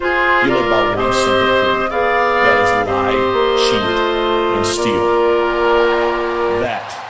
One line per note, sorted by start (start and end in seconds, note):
0.00 0.93 F4
0.00 0.95 F4
0.00 0.48 G#4
0.00 0.47 C5
0.48 0.96 A#4
0.48 0.95 D5
0.93 1.90 C4
0.93 1.88 G4
0.93 1.90 C5
0.93 1.90 D#5
1.90 2.86 B3
1.90 2.85 G#4
1.90 2.85 D5
1.90 2.85 F5
2.85 3.32 C4
2.85 3.81 G4
2.85 4.76 C5
2.85 4.76 D#5
3.32 3.80 A#3
3.80 4.75 A3
3.80 6.66 F4
4.76 6.66 A#3
4.76 6.66 A#4
4.76 6.66 D5